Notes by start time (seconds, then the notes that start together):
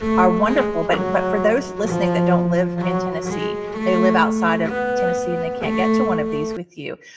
0.00 A3
0.46 G#3
0.95 F#3
1.90 F3
2.81 F#3
3.29 G#3
3.73 A3
4.68 B3
5.64 A3